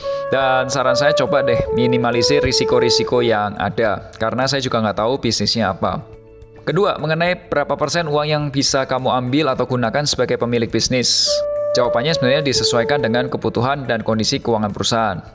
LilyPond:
\new Staff \with { instrumentName = "horn" } { \time 4/4 \tempo 4 = 144 cis''2 d''4 cis''4 | a'4 b'4 a'4. gis'8 | a'1~ | a'1~ |
a'1~ | a'1~ | a'2. d''4~ | d''4 cis''4 a'2 | }